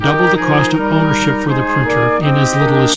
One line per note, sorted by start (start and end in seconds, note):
0.00 0.39 D#3
0.00 2.58 D#4
0.00 0.36 G4
0.00 1.48 A#4
0.36 0.76 F3
0.36 0.73 G#4
0.73 1.48 G3
0.73 1.48 A#4
1.48 1.83 G#3
1.48 2.21 G#4
1.48 1.85 C5
1.83 2.20 A#3
1.83 2.20 D5
2.20 2.59 C4
2.20 2.94 G4
2.20 2.94 D#5
2.59 2.94 A#3
2.59 2.94 D4